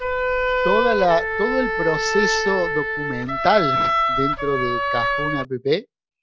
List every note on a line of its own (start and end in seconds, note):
0.00 1.08 B4
1.08 3.26 A4
3.27 4.36 E5
4.36 5.45 C#5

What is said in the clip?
Todo el proceso documental dentro de Cajuna app